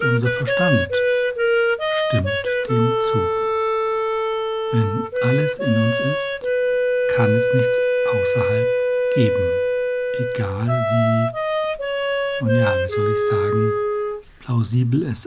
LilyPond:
\new Staff \with { instrumentName = "clarinet" } { \time 4/4 \tempo 4 = 135 ais'8 b'8 cis''4 b'4 ais'4 | dis''4 cis''8 b'8 a'2~ | a'2.~ a'8 b'8~ | b'8 cis''2 b'4.~ |
b'1~ | b'1 | e''4. dis''4 cis''4. | c''4 gis'2. | }